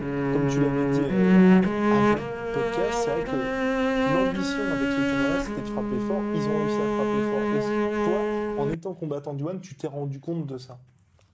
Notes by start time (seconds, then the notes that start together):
0.00 C#3
1.09 F#3
1.64 G#3
2.17 A#3
3.26 C4
4.35 C#4
5.45 G#3